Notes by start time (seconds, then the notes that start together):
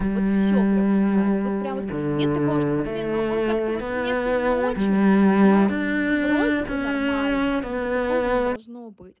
0.00 G3
1.91 D3
2.85 A3
3.80 B3
4.76 G3
5.69 D4
6.68 C#4
7.62 B3